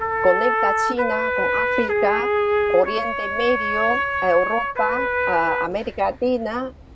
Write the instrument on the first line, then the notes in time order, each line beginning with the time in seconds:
trumpet
0.00 A4
0.97 B4
1.89 G#4
2.84 C#5
4.75 B4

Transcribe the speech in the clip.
conecta China con África, Oriente Medio, Europa, América Latina